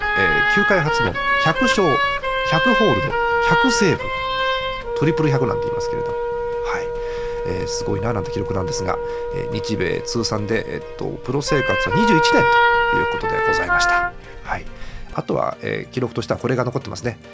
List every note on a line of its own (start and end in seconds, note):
0.00 0.86 G#4
0.86 1.08 A#4
1.14 1.54 C#5
1.54 1.75 C5
1.75 2.19 C#5
2.22 3.10 C5
3.10 3.98 A#4
3.98 4.83 C5
4.83 11.45 A#4
11.46 11.89 C5
11.89 13.22 A#4
13.22 13.66 A4
13.67 14.11 F4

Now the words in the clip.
えー球界初の100勝 100ホールド100セーブ トリプル100なんて言いますけれども、はいえーすごいななんて記録なんですが、えー日米通算で、えっとプロ生活は21年と いうことでございました。はいあとは、えー記録としてはこれが残ってますね。